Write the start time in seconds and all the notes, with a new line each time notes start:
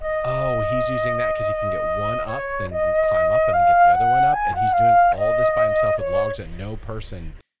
0.00 D#5
2.26 C#5
2.71 D#5
3.52 F5
3.93 F#5
4.33 G#5
4.54 F#5
4.73 F5
5.16 D#5
5.97 C#5